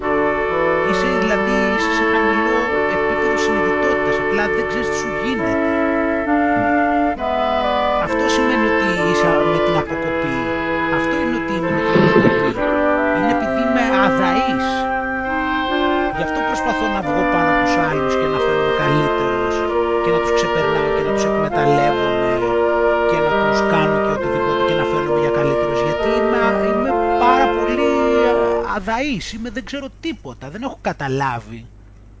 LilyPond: <<
  \new Staff \with { instrumentName = "flute" } { \time 4/4 \tempo 4 = 67 d''2 cis''4 d''4~ | d''2 e''4 f''4 | e''8 d''8 c''4 d''4 b'4~ | b'4 c''4 d''8 e''16 f''16 e''8 c''8 |
g''2. f''4 | dis''2 d''4. dis''8 | f''8 dis''8 d''4 dis''4 c''4 | d''4 dis''4 f''8. dis''16 d''4 | }
  \new Staff \with { instrumentName = "oboe" } { \time 4/4 a'1~ | a'1 | b'4 a'4. b'8 gis'4~ | gis'4 a'4 g'2~ |
g'4 c''4 ais'8 c''8 d''4 | c''2 ais'2 | c''4 ais'2 c''4 | ais'2 c''4 ais'4 | }
  \new Staff \with { instrumentName = "clarinet" } { \time 4/4 fis'2 e'4 fis'4~ | fis'2 e'4 d'4 | b4 e'4 f'4 e'4~ | e'2 d'4 c'4~ |
c'4 dis'8 f'8 dis'4 d'4 | g'4 f'2 g'4 | f'2 g'4 f'4~ | f'4 g'4 f'2 | }
  \new Staff \with { instrumentName = "bassoon" } { \time 4/4 d8 e8 fis8 g8 a4 d4~ | d2 cis'4 d'4 | gis4 a4 d4 e4~ | e4 a4 b4 c'4~ |
c'4. d'8 dis'4 b4 | c'8 ais8 a4 ais4 a8 g8 | a4 ais4 g4 a4 | ais4 a8 g8 a4 ais4 | }
>>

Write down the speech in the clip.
Είσαι δηλαδή είσαι σε χαμηλό επίπεδο συνειδητότητας, απλά δεν ξέρεις τι σου γίνεται. Αυτό σημαίνει ότι είσαι με την αποκοπή. Αυτό είναι ότι είμαι με την αποκοπή. Είναι επειδή είμαι αδαής. Γι' αυτό προσπαθώ να βγω πάνω από τους άλλους και να φαίνομαι καλύτερος και να τους ξεπερνάω και να τους εκμεταλλεύομαι και να τους κάνω και οτιδήποτε και να φαίνομαι για καλύτερος γιατί είμαι, είμαι πάρα πολύ ε, αδαής, είμαι, δεν ξέρω τίποτα, δεν έχω καταλάβει